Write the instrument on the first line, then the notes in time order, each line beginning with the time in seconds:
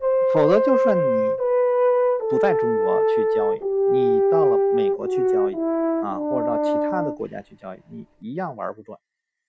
horn
0.00 C5
1.38 B4
2.20 A4
3.61 G4
5.00 F#4
5.52 E4
6.09 D4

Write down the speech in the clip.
否则，就算你不在中国去交易，你到了美国去交易啊，或者到其他的国家去交易，你一样玩不转